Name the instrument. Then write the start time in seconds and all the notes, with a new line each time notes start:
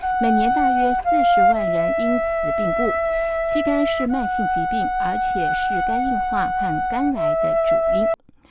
flute
0.00 F#5
1.04 F5
1.53 E5
4.08 F#5
7.14 E5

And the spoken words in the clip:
每年大约四十万人因此病故。吸肝是慢性疾病，而且是肝硬化和肝癌的主因。